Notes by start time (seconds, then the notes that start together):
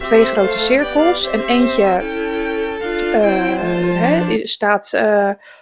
0.00 C4 G4 C5 E5
0.37 A3 A4 F5
0.79 B3 G4 D5 G5
0.98 F5
1.21 C4 C5 E5
1.98 C#4 E4 A4 G5
2.79 D4 F4 F5
3.17 C4 E4 C5 G5
3.57 F3 F4 A5
4.00 D4